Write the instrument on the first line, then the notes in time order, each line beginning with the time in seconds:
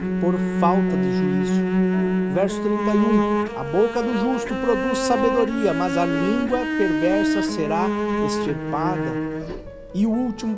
cello
0.00 F#3
2.47 G#3
3.46 A#3
4.49 C4
5.48 C#4
6.50 D#4
7.48 G#3
8.49 D#3